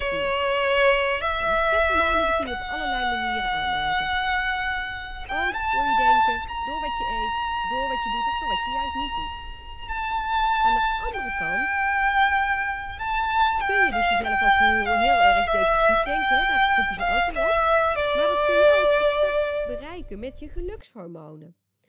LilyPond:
\new Staff \with { instrumentName = "violin" } { \time 4/4 \tempo 4 = 97 cis''2 e''2 | fis''1~ | fis''8 g''8 a''4. ais''4.~ | ais''1 |
a''2 g''2~ | g''4 a''4 g''8 f''8 g''4 | f''4 e''4 g''4. f''8 | e''4 d''2. | }